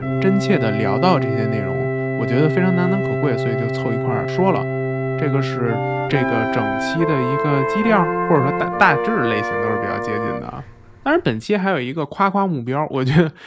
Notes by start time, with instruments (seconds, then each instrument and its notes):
0.00 tuba C3, trombone C4, horn G4, trumpet E5
5.66 trombone D4, trumpet F5
6.09 tuba C4, trombone E4, trumpet G5
6.95 tuba A3, horn A4, trumpet C5
7.81 tuba F3, trombone F4
8.71 tuba A#3, horn A#4, trumpet D5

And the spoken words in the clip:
真切的聊到这些内容，我觉得非常难能可贵，所以就凑一块儿说了。这个是这个整期的一个基调，或者说大大致类型都是比较接近的。当然，本期还有一个夸夸目标， 我觉得